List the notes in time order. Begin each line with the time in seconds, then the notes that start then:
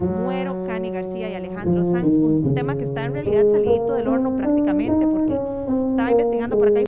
0.00 F#3
1.64 F3
2.01 D#3
2.43 C#3
3.25 G#3
3.66 A#3
4.05 C4
4.44 D4
4.87 D#4
5.29 C#4
5.66 C4
6.07 A#3
6.50 G#3